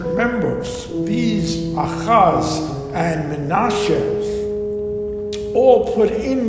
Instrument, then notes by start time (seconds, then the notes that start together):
tuba
0.01 B3
0.90 E3
2.22 D#3
2.68 C#3
3.57 G#3